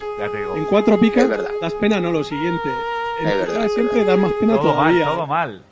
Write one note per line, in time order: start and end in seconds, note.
0.00 2.30 G#4
2.31 3.46 A#4
3.46 4.61 G#4
4.62 5.19 A#4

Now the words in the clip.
Ya te digo. En cuatro picas Es verdad. das pena, no lo siguiente. En Es verdad, es siempre das más pena Todo mal, todavía. todo mal.